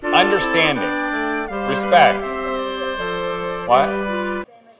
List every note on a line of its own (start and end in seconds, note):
0.02 0.36 D4
0.02 0.38 F4
0.02 0.74 A4
0.02 0.75 D5
0.36 0.73 C4
0.36 0.74 E4
0.73 1.10 B3
0.73 1.48 D4
0.73 1.48 D5
0.73 1.47 G5
1.11 1.48 A3
1.47 2.22 G3
1.47 2.97 G4
1.47 1.82 C5
1.47 2.21 F5
1.82 2.19 B4
2.21 2.96 C4
2.21 3.70 C5
2.21 2.57 E5
2.57 4.42 D5
2.97 3.72 F3
2.97 3.69 A4
3.69 4.44 G3
3.69 4.06 G4
3.69 4.44 B4
4.07 4.44 F4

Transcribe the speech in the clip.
Understanding. Respect. What?